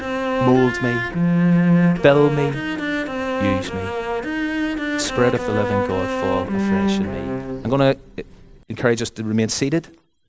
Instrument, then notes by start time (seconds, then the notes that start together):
cello
0.00 C4
0.55 F4
1.13 F3
1.96 A#3
2.53 D#4
2.79 D4
3.06 C4
3.66 A#3
4.23 D#4
4.77 D4
5.07 C4
5.36 B3
5.89 C4
6.47 G3
7.05 C3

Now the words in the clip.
mold me, Fill me, use me. Spirit of the living God, fall afresh in me. I'm going to uh, encourage us to remain seated